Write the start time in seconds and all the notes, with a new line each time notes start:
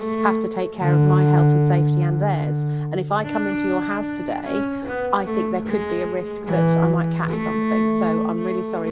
0.00 A3
0.81 D3
3.23 D4
4.44 C#4
4.88 B3
5.27 A3
5.68 G#3
6.48 E3
7.31 A3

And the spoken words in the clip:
have to take care of my health and safety and theirs. And if I come into your house today, I think there could be a risk that I might catch something. So I'm really sorry.